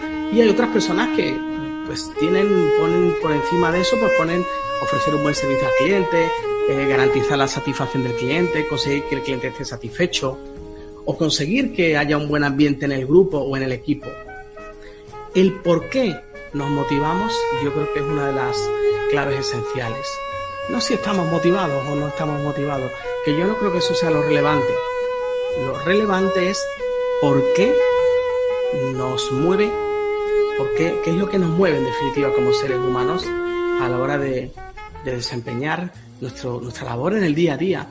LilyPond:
\new Staff \with { instrumentName = "violin" } { \time 4/4 \tempo 4 = 56 dis'2 gis'4 ais'8 c''8 | cis''4 c''8 ais'8 gis'4 ais'4~ | ais'4 gis'2.~ | gis'2.~ gis'8 ais'8~ |
ais'8 gis'2 cis''4.~ | cis''4. b'2~ b'8 | cis''4 b'2 gis'4~ | gis'4. ais'8 gis'8 fis'8 f'4 | }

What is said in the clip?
y hay otras personas que pues tienen, ponen por encima de eso, pues ponen ofrecer un buen servicio al cliente, eh, garantizar la satisfacción del cliente, conseguir que el cliente esté satisfecho, o conseguir que haya un buen ambiente en el grupo o en el equipo. El por qué nos motivamos, yo creo que es una de las claves esenciales. No si estamos motivados o no estamos motivados, que yo no creo que eso sea lo relevante. Lo relevante es por qué nos mueve, por qué, qué es lo que nos mueve en definitiva como seres humanos a la hora de, desempeñar nuestro, nuestra labor en el día a día.